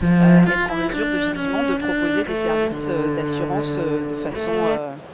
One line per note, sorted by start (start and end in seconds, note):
0.01 0.46 F3
0.46 0.68 F4
0.68 0.91 E4
0.92 1.35 D4
1.35 1.80 C#4
1.80 2.25 D4
2.27 2.70 A3
2.70 4.30 D3
4.34 4.78 A3